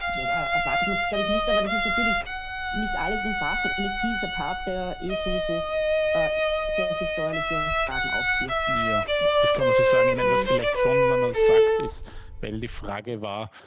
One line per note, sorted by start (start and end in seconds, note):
0.00 1.12 F5
1.12 1.66 D#5
1.66 2.23 F5
2.26 5.09 F#5
5.09 7.32 D#5
7.32 7.89 E5
7.91 8.47 F#5
8.48 9.05 E5
9.07 9.59 D5
9.59 10.15 C5
10.16 10.44 B4
10.45 10.59 C5
10.62 10.74 D5
10.74 11.31 B4
11.34 11.90 A4